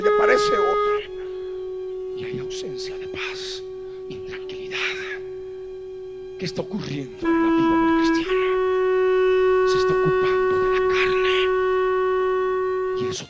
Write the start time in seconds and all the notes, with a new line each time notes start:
0.00 G#4
0.99 F#4
7.21 E4
8.25 F#4